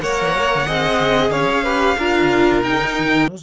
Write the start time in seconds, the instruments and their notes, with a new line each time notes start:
0.00 cello A#3, viola A#4, violin C#5 F#5
0.66 cello C4, viola G#4, violin D#5
1.30 cello C#4, violin C#5 F5
1.63 viola G4, violin B4
1.97 cello D4, viola F4, violin A#4
2.62 cello D#4, viola D#4, violin G5